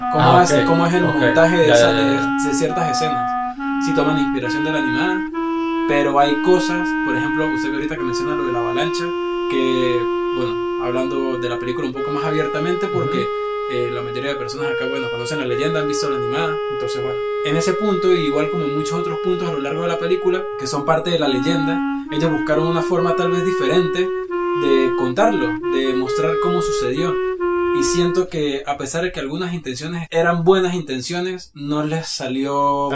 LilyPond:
\new Staff \with { instrumentName = "clarinet" } { \time 4/4 \tempo 4 = 68 b8 cis'8 dis'4 cis'4 b4 | cis'4 dis'4 e'4 dis'4~ | dis'4 f'2.~ | f'4. gis'2~ gis'8~ |
gis'8 ais'4 gis'2~ gis'8~ | gis'1 | cis'4 dis'8 f'8 fis'4. f'8~ | f'8 dis'8 f'16 fis'16 gis'4 fis'8 f'4 | }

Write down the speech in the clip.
Cómo, ah, cómo es el montaje de, de, ciertas escenas. Si toman inspiración de la animada, pero hay cosas, por ejemplo, usted que ahorita que menciona lo de la avalancha, que, bueno, hablando de la película un poco más abiertamente, porque... Eh, la mayoría de personas acá, bueno, conocen la leyenda, han visto la animada. Entonces, bueno, en ese punto, igual como en muchos otros puntos a lo largo de la película, que son parte de la leyenda, ellos buscaron una forma tal vez diferente de contarlo, de mostrar cómo sucedió y siento que a pesar de que algunas intenciones eran buenas intenciones, no les salió